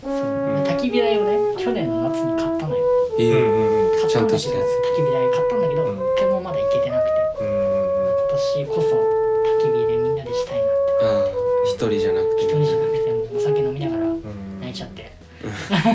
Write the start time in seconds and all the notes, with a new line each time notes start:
0.02 C#4
0.88 G#4
1.56 F#4
1.76 E4
2.67 B4
3.09 A4
4.43 B4
5.97 C5
6.47 C#5
6.89 D#5
7.34 C#5
8.66 A4
10.25 B4
10.47 C#5
11.32 B4
11.79 A4
13.30 G#4
13.79 E4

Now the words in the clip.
そう、うん。焚き火台をね去年の夏に買ったのよ。ええうんうん。うん買ったん。だちゃんとけどしたやつ。焚き火台買ったんだけど、うん。一回もまだ行けてなくて。うんうん今年こそ焚き火でみんなでしたいなって。ああ一人じゃなくて。一人じゃなくてもうお酒飲みながらうん。泣いちゃって。